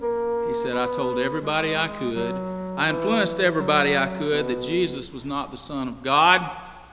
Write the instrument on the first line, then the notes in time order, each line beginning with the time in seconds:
bassoon
0.00 A#3
0.70 B3
1.42 G#3
2.14 F#3
2.85 E3
3.57 F#3
4.29 B2